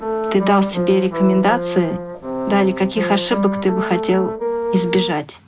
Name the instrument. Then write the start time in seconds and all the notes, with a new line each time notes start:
bassoon
0.00 A3
0.38 G3
0.73 F3
1.10 E3
1.44 F3
2.21 C3
2.93 F3
3.29 G3
3.66 A3
4.38 A#3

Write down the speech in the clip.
ты дал себе рекомендации да, или каких ошибок ты бы хотел избежать?